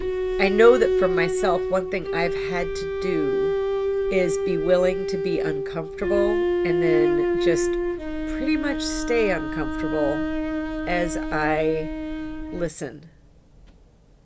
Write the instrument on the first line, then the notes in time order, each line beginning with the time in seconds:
viola
0.00 F#4
2.03 G4
6.00 F4
7.98 D#4